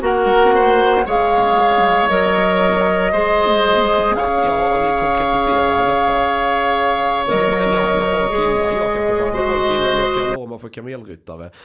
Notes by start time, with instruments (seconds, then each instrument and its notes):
0.00 bassoon A#3, clarinet F#4, oboe A#4, flute F#5
0.55 oboe C5
1.05 bassoon G#3, clarinet G#4, oboe C#5, flute F5
2.09 bassoon F#3, clarinet A#4, flute D#5
3.11 bassoon G#3, clarinet G#4, oboe C5
4.14 bassoon C#3, oboe C#5, flute F5
7.27 bassoon F#3, clarinet A#4, flute D#5
8.29 bassoon G#3, clarinet G#4
9.33 clarinet F#4, oboe C5